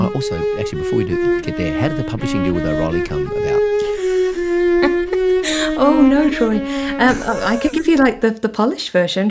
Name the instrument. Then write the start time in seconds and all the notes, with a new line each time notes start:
viola
0.00 G#4
0.72 F#4
1.10 F4
1.43 D#4
2.19 C#4
2.53 D#4
2.89 F4
3.09 F#4
3.25 G#4
3.97 F#4
4.34 F4
5.07 F#4
5.43 D#4
5.79 C4
6.16 C#4
6.32 D#4
6.51 C#4